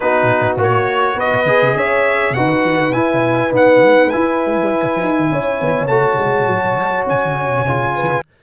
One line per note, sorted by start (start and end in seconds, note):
0.00 0.58 B3
0.00 0.57 D#4
0.00 1.15 F#4
0.00 0.56 B4
0.57 1.15 A#3
0.57 1.46 F#4
0.57 1.19 C#5
1.15 1.74 B3
1.15 1.74 B4
1.15 1.77 D#5
1.46 2.35 G#4
1.76 2.34 C#4
1.76 2.35 C#5
1.76 2.33 E5
2.33 2.92 D#4
2.33 2.93 F#4
2.33 5.30 B4
2.33 2.92 F#5
2.92 3.50 E4
2.92 3.51 G#5
3.50 4.09 B3
3.50 4.09 D#4
3.50 4.09 F#5
4.09 5.88 E4
4.09 5.00 E4
4.09 5.86 G#5
5.00 5.30 D#4
5.31 5.60 C#4
5.31 7.95 C#5
5.60 5.87 B3
5.87 6.16 A3
5.87 7.66 F#4
5.87 7.05 A5
6.18 6.46 G#3
6.46 7.05 F#3
7.06 7.64 C#4
7.06 8.22 G#5
7.65 8.22 C#3
7.65 8.22 F4
7.95 8.22 B4